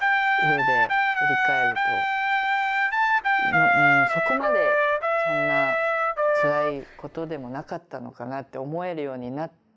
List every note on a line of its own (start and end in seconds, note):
0.00 0.58 G5
0.58 0.87 A5
0.89 1.15 G5
1.15 1.74 F#5
1.75 2.91 G5
2.91 3.21 A5
3.24 3.52 G5
3.52 4.09 F5
4.09 4.38 E5
4.42 5.01 D5
5.01 6.16 E5
6.16 6.75 D5